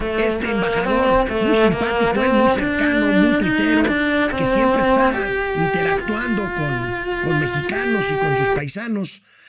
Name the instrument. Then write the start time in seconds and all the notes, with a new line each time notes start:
cello
0.00 A3
0.44 A#3
0.84 C4
1.29 A3
1.72 A#3
2.15 C4
2.59 D4
3.42 D#4
3.87 D4
4.31 C4
5.13 G4
5.99 F4
7.71 G4